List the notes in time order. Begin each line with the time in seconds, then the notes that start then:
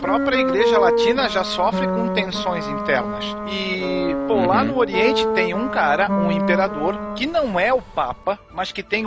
0.00 C#4
0.32 C4
0.57 A#3
1.16 G#3
1.70 F#3
2.33 G#3
3.78 C#3
4.91 A3
5.51 G#3
6.06 G3
6.65 G#3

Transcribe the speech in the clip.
própria igreja latina já sofre com tensões internas. E, pô, lá Uhum. no Oriente tem um cara, um imperador, que não é o Papa, mas que tem